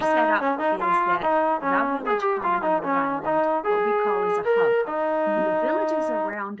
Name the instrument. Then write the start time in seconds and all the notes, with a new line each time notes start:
trombone
0.00 D#4
0.40 C#4
0.58 D#4
0.80 F4
1.22 D#4
1.61 C#4
2.06 G#4
2.20 G4
2.43 F4
2.62 D#4
2.82 C#4
3.25 D#4
3.64 G#4
4.45 A#4
4.86 D#4